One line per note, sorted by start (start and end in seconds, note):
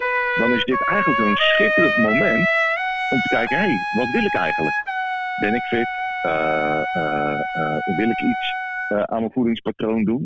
0.00 0.67 B4
0.71 1.38 C#5
1.38 2.07 D#5
2.07 2.76 E5
2.76 3.45 F#5
3.46 4.84 G#5
4.86 8.99 F#5